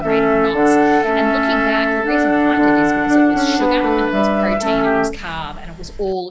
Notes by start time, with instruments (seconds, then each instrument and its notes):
0.00 bassoon A3, clarinet C#4, oboe A4, flute E5
0.51 bassoon D3, clarinet D4, flute F#5
1.03 bassoon A3, clarinet C#4, flute E5
2.03 clarinet D4, bassoon D4, flute F#5
2.55 bassoon D3
3.08 bassoon D4
3.33 bassoon C#4
3.58 bassoon B3, oboe B4
3.82 bassoon A3
4.11 bassoon G3, flute E5
4.59 bassoon A3, clarinet C#4, oboe A4
4.83 oboe G4